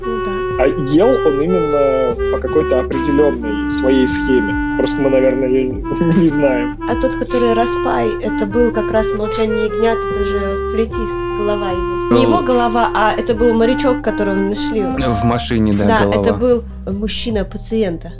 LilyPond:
\new Staff \with { instrumentName = "clarinet" } { \time 4/4 \tempo 4 = 124 fis'2 g'4 a'4~ | a'8 g'8 fis'4 e'4 d'4~ | d'1 | e'4 d'4 e'4 f'4~ |
f'4 d'8 dis'8 f'8 g'8 a'8 ais'8 | gis'8 g'2 f'4.~ | f'2.~ f'8 dis'8 | d'4 dis'4 d'8 c'8 ais4 | }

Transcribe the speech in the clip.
Ну да. А ел он именно по какой-то определенной своей схеме. Просто мы, наверное, ее не знаем. А тот, который Распай, это был как раз «Молчание ягнят», это же флейтист, голова его. Не Ну. Его голова, а это был морячок, которого нашли. В машине, да, Да, голова. это был мужчина пациента.